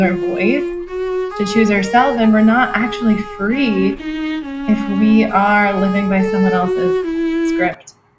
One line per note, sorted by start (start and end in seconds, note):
0.01 0.87 F4
0.87 1.30 F#4
1.30 1.74 G#4
1.76 2.20 A#4
2.21 3.50 G#4
3.50 3.94 C#4
3.99 4.41 D#4
4.41 5.28 C#4
5.28 6.16 G#4
6.18 6.62 A4
6.62 7.03 F#4
7.03 7.70 E4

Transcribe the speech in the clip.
our voice to choose ourselves. And we're not actually free if we are living by someone else's script.